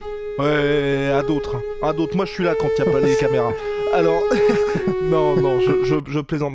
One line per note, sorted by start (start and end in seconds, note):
0.01 2.41 G#4
2.41 3.59 A4
3.59 4.78 G#4
4.78 5.98 F#4